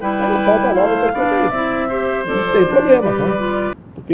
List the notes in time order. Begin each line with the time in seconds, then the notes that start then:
0.00 G3 E4 B4 G5
0.74 A3 C5 F5
1.13 B3 D4 D5
1.49 C4 E4 E5
1.88 G4 C5
2.25 F3 A4 D5
2.67 D4
3.00 G3 G4 B4
3.37 F4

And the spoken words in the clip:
Mas não falta lobby tocante a isso. E tem problemas, né? Porque